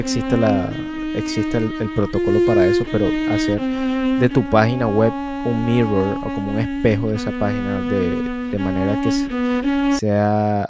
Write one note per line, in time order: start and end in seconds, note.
0.02 0.70 C4
0.70 2.13 D#4
2.13 2.84 F4
2.86 3.57 D#4
3.57 4.28 C4
4.29 7.14 C#4
7.14 8.56 B3
8.57 9.28 C#4
9.30 9.63 B3
9.63 9.99 C#4